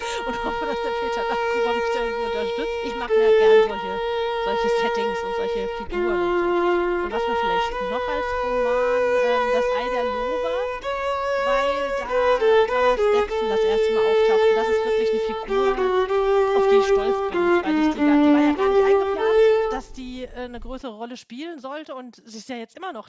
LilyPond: \new Staff \with { instrumentName = "violin" } { \time 4/4 \tempo 4 = 97 ais'1~ | ais'4 a'4 ais'2~ | ais'4. f'2 ais'8~ | ais'8 b'2.~ b'8~ |
b'4. cis''2 b'8 | a'8 b'8 gis'8 a'2~ a'8~ | a'4 g'8 fis'8 g'2 | f'8 dis'8 d'4 g'4 a'4 | }